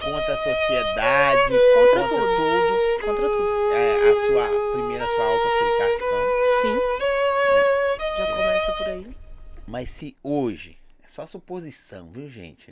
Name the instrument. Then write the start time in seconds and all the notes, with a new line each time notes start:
violin
0.00 D#5
1.01 C#5
1.50 B4
1.99 A#4
3.01 G#4
4.99 A#4
6.00 B4
7.00 C#5
7.98 D#5